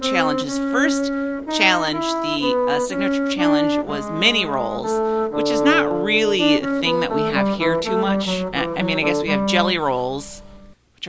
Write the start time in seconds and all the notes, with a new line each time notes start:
0.00 C4
0.45 C#4
1.46 D#4
1.92 E4
2.40 B3
2.89 C#4
3.36 D4
3.87 G#3
4.81 A3
5.30 D3
6.37 D4
6.60 C#4
6.83 B3
7.08 A3
7.33 G3
7.58 E3
7.84 A3
8.06 G3
8.25 F#3
8.54 E3
8.77 F#3
9.00 D3
9.26 G3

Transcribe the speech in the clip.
challenges. First challenge, the uh, signature challenge was mini rolls, which is not really a thing that we have here too much. Uh, I mean, I guess we have jelly rolls which